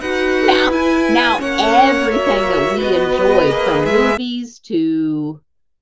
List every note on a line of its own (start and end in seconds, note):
0.00 0.68 D#4
0.00 0.70 F#4
0.00 1.40 B4
0.00 0.70 F#5
0.68 1.38 E4
0.68 1.37 E4
0.68 1.41 G#5
1.37 2.80 A#3
1.37 2.07 C#4
1.37 2.77 C#5
1.37 2.10 F#5
2.11 3.49 F#4
2.11 2.81 E5
2.77 3.48 B3
2.77 4.16 B4
2.77 3.85 D#5
3.48 3.83 A#3
3.48 4.17 G#4
3.84 4.17 G#3
3.84 4.17 E5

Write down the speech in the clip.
Now, now everything that we enjoyed from movies to